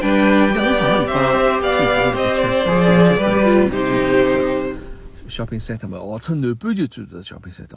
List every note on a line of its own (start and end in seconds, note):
0.00 0.54 G3
0.00 0.51 D4
0.00 0.55 B4
0.00 1.05 G5
0.51 1.08 B3
0.51 2.61 G4
0.57 1.09 D5
1.06 1.60 C4
1.06 1.62 C5
1.06 1.59 E5
1.61 2.13 B3
1.61 2.12 D5
1.61 2.15 F5
2.12 2.65 C4
2.12 3.17 C5
2.12 2.37 D#5
2.37 3.68 D5
2.65 3.17 F3
2.65 3.20 G#4
3.17 3.70 G3
3.17 3.44 G4
3.17 3.69 B4
3.44 3.70 F4
3.69 4.76 C3
3.69 4.77 D#4
3.69 4.75 G4
3.69 4.77 C5